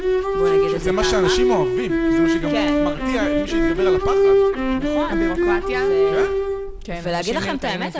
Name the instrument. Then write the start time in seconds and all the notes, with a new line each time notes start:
viola
0.00 F#4
0.22 G4
0.82 F#4
1.88 E4
2.42 D4
2.98 C4
3.19 D4
3.50 E4
3.76 F#4
4.00 G4
4.54 C4
4.81 D4
5.10 E4
5.35 F4
5.61 G4